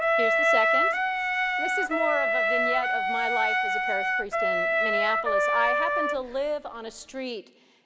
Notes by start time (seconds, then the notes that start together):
0.00 E5
0.92 F#5
1.89 E5
2.82 F#5
4.31 E5
5.24 D5